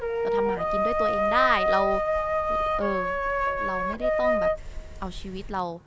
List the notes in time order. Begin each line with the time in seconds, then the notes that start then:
0.00 A#4
0.56 D#5
2.81 C#5
3.99 D#5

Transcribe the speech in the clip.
เราทำมาหากินด้วยตัวเองได้ เราเออเราไม่ได้ต้องแบบเอาชีวิตเรา